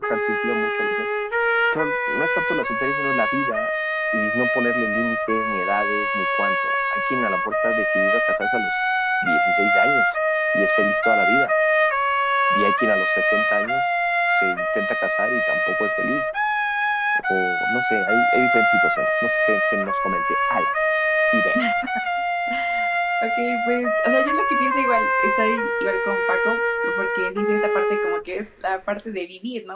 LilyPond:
\new Staff \with { instrumentName = "trumpet" } { \time 4/4 \tempo 4 = 68 gis'4. ais'8 b'4 cis''4 | dis''2 cis''2~ | cis''8 dis''4 fis''4 f''4 dis''8~ | dis''8 f''8 dis''8 cis''4 dis''4 f''8~ |
f''8 dis''2 gis''4 fis''8~ | fis''8 f''4 dis''4 cis''4 dis''8~ | dis''8 f''16 fis''16 f''2 dis''8 cis''8 | c''4 ais'2 gis'4 | }